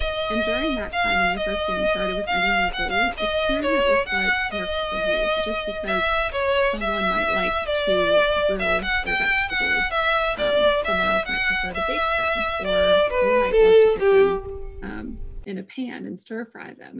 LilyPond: \new Staff \with { instrumentName = "violin" } { \time 4/4 \tempo 4 = 133 dis''2 f''4 dis''4~ | dis''4 f''4 fis''8 f''8 dis''4 | cis''4 fis''4 dis''2~ | dis''4 e''4 cis''4 e''4~ |
e''4 d''2 e''8 fis''8 | g''4 fis''4 e''4 d''4 | e''4 fis''4 e''2 | d''4 b'4 a'4 g'4 | }